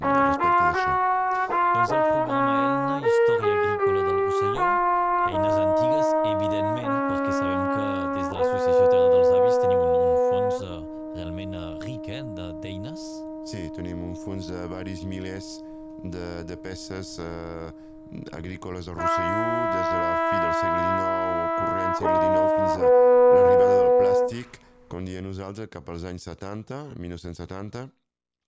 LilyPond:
\new Staff \with { instrumentName = "trombone" } { \time 4/4 \tempo 4 = 79 cis'8 f'8 fis'4 f'8 dis'8 cis'4 | ais'8 gis'8 g'4 f'4 dis'4~ | dis'4 cis'2 b4~ | b2 dis'2~ |
dis'1~ | dis'1~ | dis'4 e'2.~ | e'4 dis'4 b2 | }